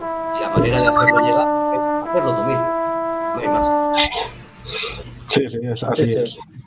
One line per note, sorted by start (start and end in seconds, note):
0.00 0.68 E4
0.68 2.04 D4
2.04 3.41 E4
3.42 4.10 D4